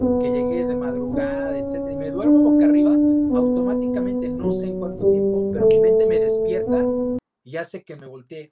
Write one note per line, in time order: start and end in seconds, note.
0.00 1.11 B3
1.12 2.21 C#4
2.21 3.29 D4
3.29 4.40 B3
4.43 4.98 F#3
5.01 5.56 G3
5.58 6.66 A3
6.66 7.19 B3